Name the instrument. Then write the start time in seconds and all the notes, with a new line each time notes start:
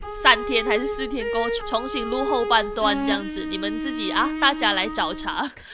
viola
0.02 G#4
1.20 A#4
1.59 G#4
2.81 C#4
3.19 D#4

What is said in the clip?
三天还是四天过后重新录后半段这样子，你们自己啊，大家来找茬。